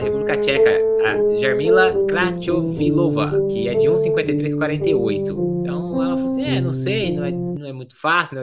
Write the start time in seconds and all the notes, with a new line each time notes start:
0.00 G#3
0.55 A3
1.12 G#3
1.64 A3
1.93 G3
2.19 F3
2.48 E3
2.77 D3
3.30 G3
3.72 A3
4.24 D3
4.80 G3
5.36 F3
5.92 C4
6.45 C3
7.02 F3